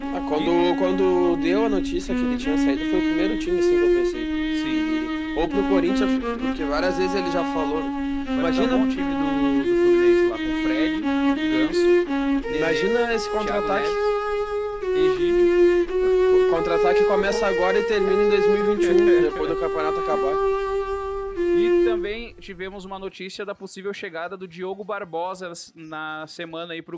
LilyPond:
\new Staff \with { instrumentName = "viola" } { \time 4/4 \tempo 4 = 87 cis'2. b8 cis'8 | dis'4 f'4 dis'2 | cis'8 c'8 ais16 c'16 cis'2~ cis'8 | c'4 cis'4 f'4 dis'4 |
cis'8 dis'8 f'8 cis'8 ais'4 gis'4~ | gis'4. fis'8 f'4 fis'4 | gis'4 ais'4 gis'4~ gis'16 f'8. | g'2. f'4 | }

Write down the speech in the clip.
Ah, quando, quando deu a notícia que ele tinha saído, foi o primeiro time assim que eu pensei. Sim, Ele iria. Ou pro Corinthians, porque várias vezes ele já falou, né? vai Imagina- bom o time do, do Fluminense lá com o Fred, o Ganso, Nenê, Imagina esse contra-ataque. Egídio. Co- Contra-ataque começa agora e termina em 2021, depois do campeonato acabar. E também tivemos uma notícia da possível chegada do Diogo Barbosa na semana aí pro